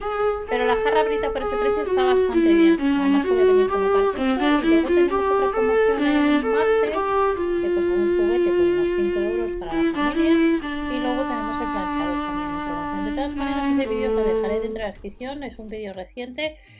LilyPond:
\new Staff \with { instrumentName = "viola" } { \time 4/4 \tempo 4 = 130 gis'4 a'2 gis'4 | fis'4 e'4 cis'4 fis'4 | g'4 c'8 d'8 e'8 f'8 g'4 | a'4 d'4 a'4 g'4 |
f'1~ | f'4 e'8 d'8 e'4 d'4~ | d'1~ | d'4 cis'4 a2 | }